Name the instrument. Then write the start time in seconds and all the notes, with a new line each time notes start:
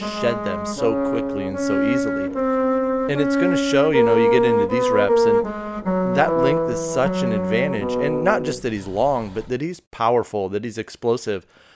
bassoon
0.00 G#3
0.75 C#3
1.52 C#4
2.33 C4
3.13 C#4
3.92 A#3
4.68 B3
5.06 A#3
5.43 G#3
5.84 F#3
6.23 E3
7.03 F#3
7.77 B2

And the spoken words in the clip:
shed them so quickly and so easily. And it's going to show you know you get into these reps and that length is such an advantage. And not just that he's long but that he's powerful that he's explosive.